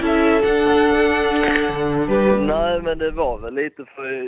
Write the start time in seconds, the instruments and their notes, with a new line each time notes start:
0.00 cello C#4, viola E4, violin A4 E5
0.40 viola D4, cello D4, violin F#5
1.69 cello D3
2.07 cello G3, violin G4 B4